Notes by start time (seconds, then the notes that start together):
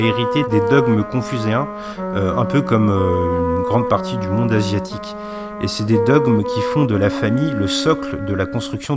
0.00 B3
0.49 A#3
0.97 G#3
1.95 F#3
2.93 B3
3.93 F#3
4.89 G#3
5.92 A#3
6.41 B3
6.89 C#4